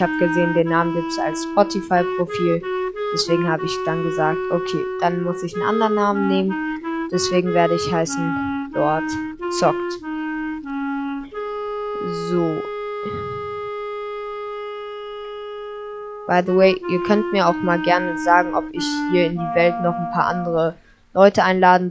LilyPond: \new Staff \with { instrumentName = "clarinet" } { \time 4/4 \tempo 4 = 93 dis'4 e'2 fis'8 gis'8 | fis'8 gis'8 f'8 fis'2~ fis'8~ | fis'8 gis'4 cis'8 dis'8 e'8 fis'8 gis'8~ | gis'8 cis'4 dis'4 f'4 dis'8~ |
dis'8 cis'4 gis'2~ gis'8~ | gis'1~ | gis'4. fis'8 f'4 dis'4~ | dis'4 d'4 ais2 | }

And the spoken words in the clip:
habe gesehen, den Namen gibt es als Spotify-Profil. Deswegen habe ich dann gesagt, okay, dann muss ich einen anderen Namen nehmen. Deswegen werde ich heißen Lord Zockt. So. By the way, ihr könnt mir auch mal gerne sagen, ob ich hier in die Welt noch ein paar andere Leute einladen